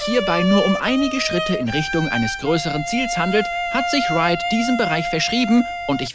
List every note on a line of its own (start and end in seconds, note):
0.00 0.81 D5
0.82 1.63 D#5
1.66 2.44 G5
2.44 6.08 F5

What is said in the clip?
hierbei nur um einige Schritte in Richtung eines größeren Ziels handelt, hat sich Riot diesem Bereich verschrieben und ich